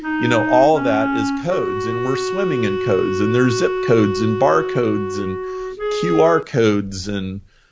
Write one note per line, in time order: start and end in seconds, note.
0.00 0.71 D#4
0.71 1.43 C#4
1.47 5.76 F#4
5.77 6.43 G#4